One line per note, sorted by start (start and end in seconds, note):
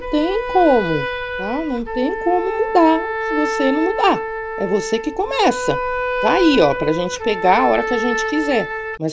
0.00 1.79 B4
1.85 5.41 A4
5.41 7.19 B4
7.19 8.98 A4